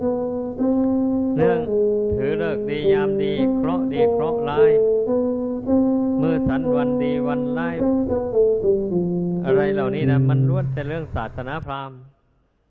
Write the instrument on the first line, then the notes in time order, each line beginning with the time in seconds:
tuba
0.00 B3
0.58 C4
1.38 A#3
1.65 G#3
2.82 G3
3.36 C4
3.95 A#3
4.54 A3
5.06 B3
5.66 C4
6.63 B3
7.78 C4
8.08 B3
8.32 A3
8.62 G3
8.90 F3
9.47 G3
10.00 C3